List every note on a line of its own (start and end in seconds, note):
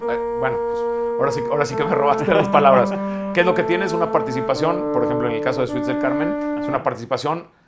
0.00 1.69 A#3
1.70 2.25 A3
2.25 3.37 G3
3.37 4.50 A3
4.53 5.66 D3
5.67 6.78 D4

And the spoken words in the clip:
Eh, bueno, pues ahora sí, ahora sí que me robaste las palabras. ¿Qué es lo que tienes? Una participación, por ejemplo, en el caso de Suites del Carmen, es una participación